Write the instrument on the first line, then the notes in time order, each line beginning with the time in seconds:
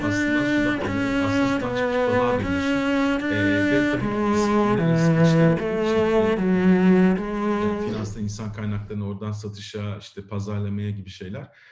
cello
0.00 D4
0.87 C#4
1.60 B3
2.43 C#4
3.20 D4
4.00 G#3
4.78 E3
5.59 A3
6.37 F#3
7.16 G#3